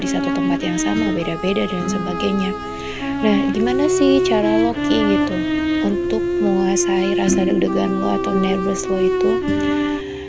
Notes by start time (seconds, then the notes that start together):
0.00 C#4
0.59 D#4
1.21 G#4
2.98 C#4
3.54 F#4
4.41 E4
4.75 D4
5.30 D#4
5.89 F4
7.66 G4
8.83 F#4
9.41 D4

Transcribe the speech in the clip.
di satu tempat yang sama beda-beda dan sebagainya. Nah gimana sih cara lo ki gitu untuk menguasai rasa deg-degan lo atau nervous lo itu?